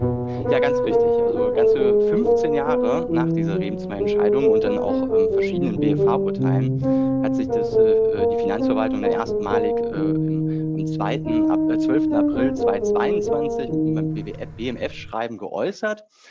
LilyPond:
\new Staff \with { instrumentName = "tuba" } { \time 4/4 \tempo 4 = 136 b,4 b4 ais4 b8 a8 | gis4 ais4 b4 e4 | fis4 gis4 a8 b8 c'8 a8 | g8 f8 d8 g4 c4 c'8~ |
c'4 ais8 a4 ais4 c'8~ | c'8 ais8 gis8 ais4 dis4.~ | dis4. dis'2 d'8 | c'8 ais8 gis4 ais4 dis4 | }